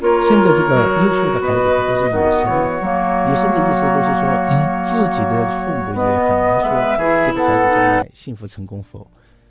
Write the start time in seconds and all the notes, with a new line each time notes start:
0.00 A#3 F4 A#4 C#5
0.72 F#3 F#4
1.39 B3 B4 D#5
2.10 D#3 B3 F#4
2.45 E3 C#5
2.80 F#3 A#3
5.93 B3 D#5
6.62 G#3 B4 E5
6.97 E3 E4 G#4
7.33 B3 A4 F#5
7.66 D#4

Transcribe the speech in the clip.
现在这个优秀的孩子他都是野生的，野生的意思都是说嗯自己的父母也很难说这个孩子将来幸福成功否，